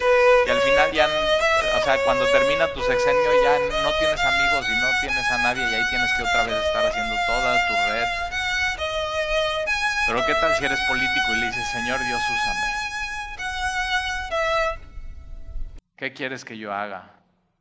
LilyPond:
\new Staff \with { instrumentName = "violin" } { \time 4/4 \tempo 4 = 130 b'4 cis''4 dis''4 e''8 dis''8 | cis''2 b'2 | dis''4 f''4 fis''4 gis''4 | fis''4. f''8 dis''4 f''4~ |
f''2 fis''4 dis''4~ | dis''4 gis''4 e''4 fis''4~ | fis''4 gis''2.~ | gis''4 fis''2 e''4 | }